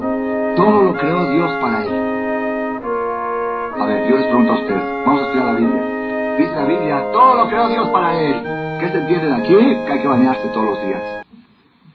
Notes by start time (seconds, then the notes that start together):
0.00 C4 D#4 G#4 D#5
0.91 C#4 F5
1.85 C4 D#4 D#5
2.82 A#3 F4 A#4 C#5
3.71 C4 D#4 G#4 D#5
4.67 C#4 F5
5.61 C4 D#4 D#5
6.56 G#3 C5 F5
7.51 A#3 D4 A#4
8.43 D#3 D#4 G5
9.35 G#3 C5 G#5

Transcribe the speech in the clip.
Todo lo creó Dios para él. A ver, yo les pregunto a ustedes. Vamos a estudiar la Biblia. Dice la Biblia, todo lo creó Dios para él. ¿Qué se entiende de aquí? Que hay que bañarse todos los días.